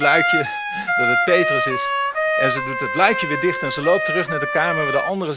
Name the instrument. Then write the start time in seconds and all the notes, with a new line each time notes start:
trumpet
0.00 F5
0.43 G#5
0.86 F5
1.27 D#5
1.70 C#5
2.14 D#5
2.56 C5
3.82 D#5
4.27 D5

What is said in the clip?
luikje dat het Petrus is. En ze doet het luikje weer dicht en ze loopt terug naar de kamer waar de anderen